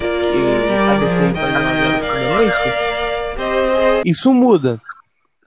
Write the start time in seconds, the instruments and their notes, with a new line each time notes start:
0.00 cello A#3, viola F4, violin A#4 D5
0.37 cello G#3
0.68 cello G3, viola G4
1.00 cello F3, viola G#4
1.34 cello D#3, viola A#4, violin D#5 G5
2.01 cello A#3, violin D5 F5
3.35 cello C4, viola G4, violin C5 D#5
3.73 viola G#4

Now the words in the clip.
e, e cabeceia e faz 1x0 o Fluminense. Isso muda.